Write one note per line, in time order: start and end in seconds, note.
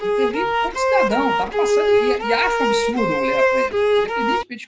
0.00 0.34 G#4
0.34 0.71 A#4
0.74 1.09 C5
1.09 1.46 A#4
1.52 2.20 G#4
2.20 2.94 A#4
2.96 3.70 C5
3.71 4.08 G#4
4.08 4.43 A#4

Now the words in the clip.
Intervi como cidadão, estava passando e, e, acho um absurdo a mulher apanhar, independente de